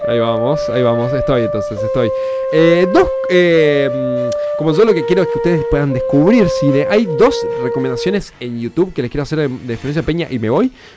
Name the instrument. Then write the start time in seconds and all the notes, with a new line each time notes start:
horn
0.00 D5
1.76 C5
3.53 D5
4.69 A#4
5.88 C5
7.04 A#4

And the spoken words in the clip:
Ahí vamos, ahí vamos, estoy entonces, estoy. Eh, dos, eh, como yo lo que quiero es que ustedes puedan descubrir cine, hay dos recomendaciones en YouTube que les quiero hacer de, de Florencia Peña y me voy.